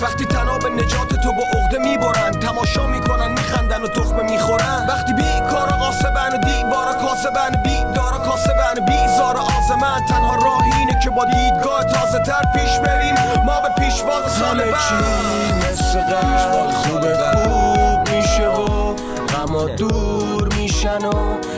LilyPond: \new Staff \with { instrumentName = "flute" } { \time 4/4 \tempo 4 = 103 cis''2 fis''4 e''4 | dis''2. e''4 | fis''1~ | fis''2 e''4 fis''4 |
gis''4 a''4.~ a''16 g''16 fis''4 | e''4 fis''2. | e''2. fis''4~ | fis''4 e''4 fis''4 e''4 | }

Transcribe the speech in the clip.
وقتی تناب نجات تو با عقده می‌برن تماشا می‌کنن میخندن و تخمه می‌خورن. وقتی بی کارا قاسبن و دیوارا کاسبن بی دارا کاسبن بی زارا آزمن. تنها راه اینه که با دیدگاه تازه تر پیش بریم. ما به پیشواز سال بعد. مثل قبل خوب خوب میشه و غما دور میشن و